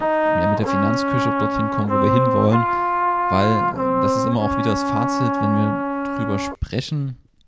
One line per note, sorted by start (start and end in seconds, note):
0.00 0.61 D#4
0.64 1.87 C#4
1.87 2.50 C4
2.51 3.75 F4
3.75 4.37 C4
4.37 6.55 C#4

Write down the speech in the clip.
ja mit der Finanzküche dorthin kommen, wo wir hinwollen, weil äh, das ist immer auch wieder das Fazit, wenn wir drüber sprechen,